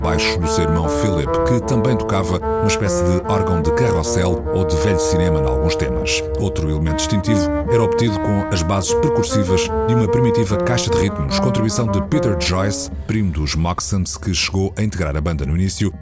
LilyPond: \new Staff \with { instrumentName = "bassoon" } { \time 4/4 \tempo 4 = 149 a,4 a4 d4 e4 | a,2 a4 f4 | a4 ais4 ais,4 dis4~ | dis1~ |
dis4 dis'4 d'4 ais4 | dis'2 ais4 c'8 ais8 | a4 ais4 f4 ais8 gis8 | g4 gis8 g8 f4 cis4 | }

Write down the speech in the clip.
baixo do seu irmão Philip, que também tocava uma espécie de órgão de carrossel ou de velho cinema em alguns temas. Outro elemento distintivo era obtido com as bases percursivas de uma primitiva caixa de ritmos, contribuição de Peter Joyce, primo dos Moxons, que chegou a integrar a banda no início,